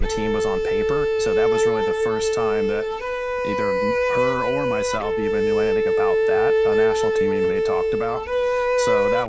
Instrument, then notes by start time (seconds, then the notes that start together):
violin
0.03 A4
3.00 B4
5.01 A4
8.26 B4